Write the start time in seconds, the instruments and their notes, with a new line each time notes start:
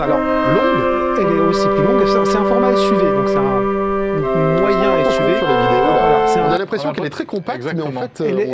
0.00 bassoon C4, clarinet D#4, oboe C5, flute D#5
0.61 clarinet F4, flute D5
1.19 bassoon G3, clarinet G4, oboe B4
4.21 bassoon C4, oboe C5, flute E5
5.41 bassoon B3, clarinet A4, flute F#5
5.99 bassoon A3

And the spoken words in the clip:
Alors, Longue elle est aussi plus longue. C'est un format SUV, donc c'est un moyen SUV. sur les vidéos. Non, là. voilà, on a l'impression qu'elle est très compacte, mais en fait, Elle est, euh, on-